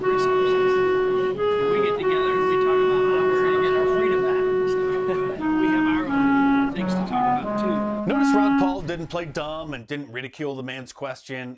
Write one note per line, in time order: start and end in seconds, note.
0.00 1.34 F#4
1.34 1.99 G#4
1.99 5.36 F#4
5.37 6.04 D#4
6.04 6.72 C#4
6.73 7.06 F#3
7.09 7.40 B3
7.40 8.07 G#3
8.07 8.75 C#4